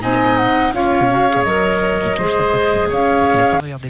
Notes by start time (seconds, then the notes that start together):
0.00 C4 D#4 D#5 G#5
0.36 F#5
0.72 C#4 F4 C#5 F5
1.10 F#4
1.29 G#4
1.43 F#3 A#4 D#5
2.17 G#3 G#4 C5
2.88 C#4 C#5 F5